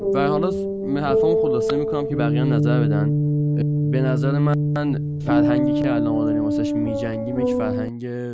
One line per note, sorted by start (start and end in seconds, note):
0.00 1.05 G3
1.07 2.10 A3
2.10 5.26 D3
5.26 6.84 D4
6.84 7.36 C#4
7.36 7.89 B3